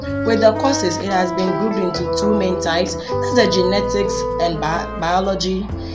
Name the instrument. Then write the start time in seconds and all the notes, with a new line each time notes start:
bassoon
0.00 C#4
0.54 D#4
1.05 E4
2.03 E3
3.05 B3
4.51 G#3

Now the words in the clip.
with the causes, it has been grouped into two main types. That's the genetics and bi- biology